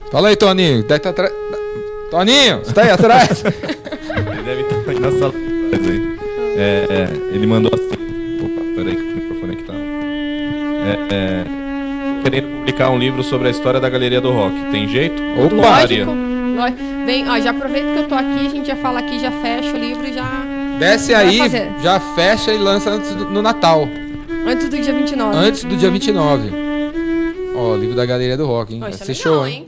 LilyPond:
\new Staff \with { instrumentName = "viola" } { \time 4/4 \tempo 4 = 68 gis'1~ | gis'8 dis'8 gis'8 fis'8 e'4 gis'4 | fis'4 e'2 d'4~ | d'4 cis'4 d'2 |
cis'4 d'4 b4 cis'4 | d'8 cis'8 d'2 cis'4 | d'2.~ d'8 e'8 | d'8 cis'8 b8 cis'8 d'8 e'8 fis'4 | }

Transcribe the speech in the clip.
Fala aí, Toninho. Deve tá atrás. Toninho, você tá aí atrás? Ele deve estar aí na sala de trás aí. É, ele mandou assim. Opa, peraí que o microfone aqui tá ruim. É, é, estou querendo publicar um livro sobre a história da Galeria do Rock. Tem jeito? Opa! Lógico. Vem, ó, já aproveita que eu tô aqui, a gente já fala aqui, já fecha o livro e já. Desce aí, já fecha e lança antes do, no Natal. Antes do dia 29. Antes do dia 29. Ó, livro da Galeria do Rock, hein? Ó, Vai é ser legal, show, hein?